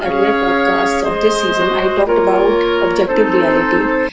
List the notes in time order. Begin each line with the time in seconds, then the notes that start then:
0.00 C#4 G#4 C#5 F5
1.04 G#3 C5 D#5
1.56 F#4
2.05 A#3 F4 A#4 C#5
3.06 C4 D#4 A4 C5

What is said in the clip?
earlier podcasts of this season, I talked about objective reality